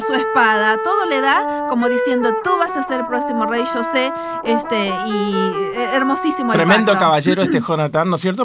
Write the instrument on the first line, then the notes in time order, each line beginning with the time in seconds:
trombone
0.00 A4
1.34 D4
1.79 B4
2.20 A4
2.44 G4
2.67 F#4
2.88 E4
3.09 D4
3.56 E4
4.45 D4
4.64 E4
4.87 F#4
5.09 G#4
5.32 A4
5.52 G4
5.76 F#4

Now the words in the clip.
su espada, todo le da como diciendo, tú vas a ser el próximo rey, yo sé, este, y eh, hermosísimo el Tremendo pacto. caballero este Jonatán, ¿no es cierto?